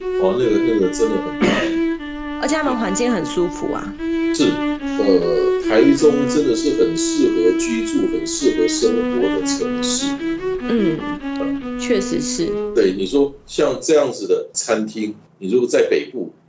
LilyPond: \new Staff \with { instrumentName = "viola" } { \time 4/4 \tempo 4 = 150 fis'4 e'4 d'2 | e'4 d'2.~ | d'2 e'4 d'4 | cis'4 fis'4 e'4 b4 |
e'1~ | e'4 dis'4 b4 d'8 cis'8 | b4 cis'8 e'8 fis'8 b8 e'8 d'8 | cis'4 b2 gis4 | }